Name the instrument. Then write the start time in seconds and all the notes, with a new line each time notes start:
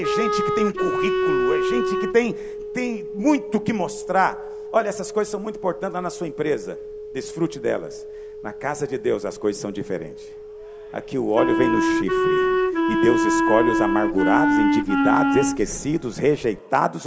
clarinet
0.00 G#4
0.75 F#4
2.13 G#4
11.33 E4
12.05 F#4
12.72 E4
14.14 D4
14.85 C#4